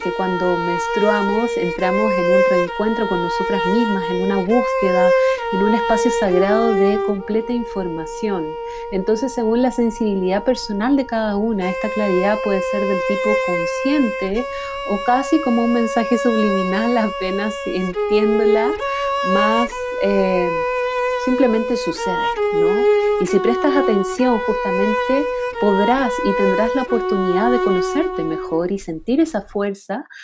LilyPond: \new Staff \with { instrumentName = "violin" } { \time 4/4 \tempo 4 = 67 ais'2 c''4 ais'4~ | ais'4 c''4 ais'4 g'4 | ais'1~ | ais'4 c''2. |
cis''1 | gis'4 cis''4 b'2~ | b'8 ais'8 gis'4 fis'4 b'4~ | b'8 ais'8 b'4 fis'2 | }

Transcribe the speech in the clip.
Que cuando menstruamos entramos en un reencuentro con nosotras mismas, en una búsqueda, en un espacio sagrado de completa información. Entonces, según la sensibilidad personal de cada una, esta claridad puede ser del tipo consciente o casi como un mensaje subliminal, apenas entiéndola, más eh, simplemente sucede. ¿No? Y si prestas atención, justamente podrás y tendrás la oportunidad de conocerte mejor y sentir esa fuerza